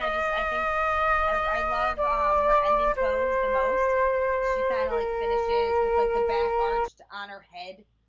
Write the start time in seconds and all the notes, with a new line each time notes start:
0.00 D#5
1.96 D5
2.96 C5
4.90 A#4